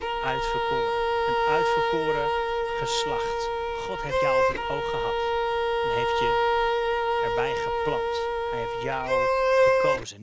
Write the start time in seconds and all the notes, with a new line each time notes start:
0.01 A#4
4.09 C5
4.56 A#4
9.07 C5